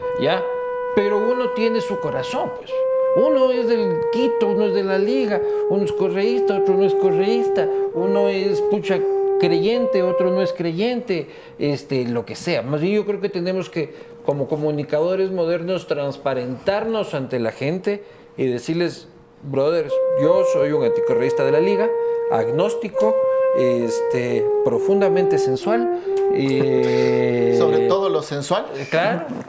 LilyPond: \new Staff \with { instrumentName = "horn" } { \time 4/4 \tempo 4 = 68 b'2. c''4 | ais'4. gis'4. g'4~ | g'4 ais'8 gis'8 g'4 c''4 | ais'1~ |
ais'1~ | ais'2~ ais'8 c''4 ais'8~ | ais'2 c''4 ais'8 gis'8 | g'4 f'8 g'8 a'4 g'4 | }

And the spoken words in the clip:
¿ya? Pero uno tiene su corazón, pues. Uno es del Quito, uno es de la Liga, uno es correísta, otro no es correísta, uno es pucha creyente, otro no es creyente, este, lo que sea. Más bien yo creo que tenemos que, como comunicadores modernos, transparentarnos ante la gente y decirles, brothers, yo soy un anticorreísta de la Liga, agnóstico, este, profundamente sensual. Eh, Sobre todo lo sensual. Claro.